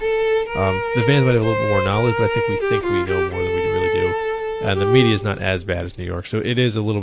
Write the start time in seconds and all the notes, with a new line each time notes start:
0.00 A4
0.46 A#4
1.42 C5
1.90 A#4
2.60 G4
2.83 F4
3.07 G4
3.32 A4
4.73 G4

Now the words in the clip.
Um, the fans might have a little bit more knowledge, but I think we think we know more than we really do. And the media is not as bad as New York, so it is a little